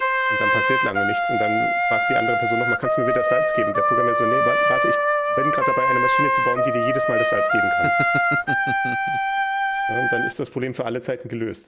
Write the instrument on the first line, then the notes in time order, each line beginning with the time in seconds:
trumpet
0.00 C5
0.94 F5
2.82 D#5
3.74 D5
5.60 C5
6.55 D#5
7.49 F5
8.46 G5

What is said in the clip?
Und dann passiert lange nichts. Und dann fragt die andere Person nochmal, kannst du mir wieder das Salz geben? Der Programmierer so, nee, warte, ich bin gerade dabei, eine Maschine zu bauen, die dir jedes Mal das Salz geben kann. und dann ist das Problem für alle Zeiten gelöst.